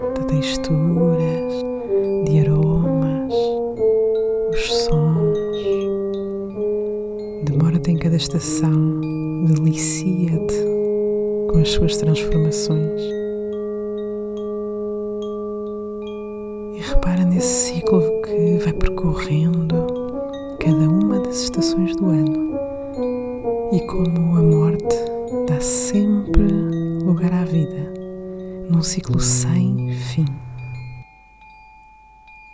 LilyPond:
\new Staff \with { instrumentName = "tuba" } { \time 4/4 \tempo 4 = 64 c'4 b4 g4 c'8 ais8 | a4 ais8 gis8 g4 gis4 | cis4 dis2 gis4~ | gis1~ |
gis2 cis'8 b8 a8 gis8 | fis4 b8 cis'8 dis'8 b8 e'8 dis'8 | cis'8 b8 ais8 fis8 gis8 ais8 b4 | e4 fis2 b,4 | }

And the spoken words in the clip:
de texturas, de aromas, os sons. Demora-te em cada estação, delicia-te com as suas transformações. E repara nesse ciclo que vai percorrendo cada uma das estações do ano e como a morte dá sempre lugar à vida, num ciclo sem fim.